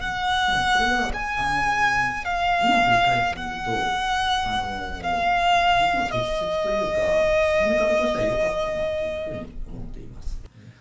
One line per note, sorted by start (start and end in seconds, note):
0.00 1.11 F#5
1.13 2.24 G#5
2.24 3.35 F5
3.35 5.02 F#5
5.02 6.11 F5
6.11 9.44 D#5